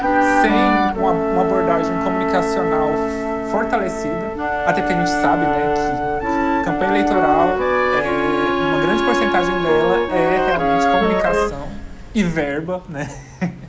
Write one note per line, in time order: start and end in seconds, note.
0.00 0.46 B3
0.00 0.93 D4
0.00 0.48 G4
0.00 0.47 G5
0.46 0.92 G3
0.46 0.92 D5
0.46 0.94 F#5
0.92 4.36 A3
0.92 4.35 C#4
0.92 7.56 A4
0.92 4.36 E5
4.35 6.18 D4
4.35 5.28 D4
4.35 6.20 F#5
5.29 6.20 D3
6.20 6.65 C#4
6.20 6.63 E4
6.20 6.66 A5
6.63 7.09 D4
6.63 7.56 D4
6.63 7.57 F#5
7.09 8.01 F#4
7.56 8.02 B3
7.56 8.03 D5
7.56 10.09 G#5
8.02 9.62 C#4
8.02 10.10 F4
8.02 10.32 C#5
9.66 10.07 A#3
10.07 10.52 D#4
10.07 10.55 F#4
10.07 10.54 F#5
10.35 10.58 C5
10.55 10.99 C#4
10.55 10.98 G#4
10.55 11.24 C#5
10.55 11.02 F5
10.98 11.22 F#3
10.98 11.20 A4
10.98 11.48 D#5
11.24 11.50 G#3
11.24 11.51 G#4
11.24 11.47 C5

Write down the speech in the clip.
sem uma, uma abordagem comunicacional fortalecida, até porque a gente sabe né, que campanha eleitoral, é, uma grande porcentagem dela é realmente comunicação e verba, né?